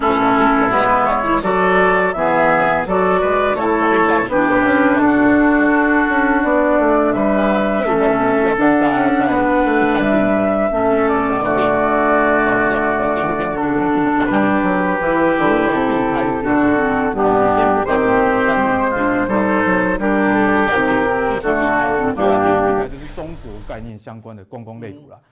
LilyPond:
<<
  \new Staff \with { instrumentName = "flute" } { \time 4/4 \tempo 4 = 84 a'4 b'8 cis''8 d''4 e''4 | d''4 cis''4 b'4 a'4~ | a'4 d''4 e''2 | fis''2 e''4. d''8~ |
d''2. a'4 | b'2 a'2 | g'4 c''2. | ais'8 a'8 ais'4 a'4 g'4 | }
  \new Staff \with { instrumentName = "oboe" } { \time 4/4 e'2 a'4 gis'4 | a'8 b'8 a'4 g'4 fis'4~ | fis'2 b'4 a'4~ | a'4 b'2 a'4 |
fis'1 | g'2. fis'4 | d'4 g'4. f'8 a'4 | g'2 fis'4 d'4 | }
  \new Staff \with { instrumentName = "clarinet" } { \time 4/4 cis'4 b8. e'16 fis'4 b4 | fis'4 e'4 d'2~ | d'2. cis'4 | d'2. cis'4 |
a2. d'4~ | d'4 e'2 d'8 c'8 | b4 c'4. d'8 dis'4 | d'4 dis'8 c'8 a8 ais16 c'16 ais4 | }
  \new Staff \with { instrumentName = "bassoon" } { \time 4/4 a4 gis4 fis4 e4 | fis8 gis8 a4 b8 cis'8 d'4~ | d'8 cis'8 b8 a8 g4 a4 | d'8 cis'8 b8 a8 g4 a4 |
d1 | g8 fis8 e8 d8 c4 d4 | g,4 dis4 gis4 g8 fis8 | g4 c4 d4 g,4 | }
>>